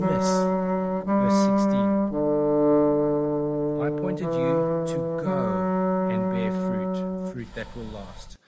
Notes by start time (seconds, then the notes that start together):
0.00 F#3
1.05 G3
2.10 D3
4.20 E3
5.23 F#3